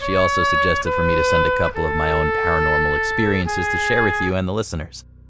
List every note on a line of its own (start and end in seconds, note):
0.00 0.84 C#5
0.84 1.71 B4
1.74 3.45 A4
3.45 4.32 G#4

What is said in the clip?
She also suggested for me to send a couple of my own paranormal experiences to share with you and the listeners.